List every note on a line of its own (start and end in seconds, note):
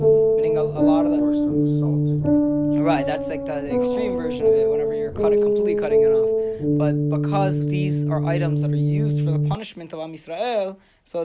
0.00 0.73 A3
0.77 1.48 D4
1.48 2.22 D3
2.24 2.96 D4
2.96 3.69 C#4
3.70 4.40 B3
4.40 5.13 A3
5.17 5.87 G#3
5.87 6.60 A3
6.60 9.52 D3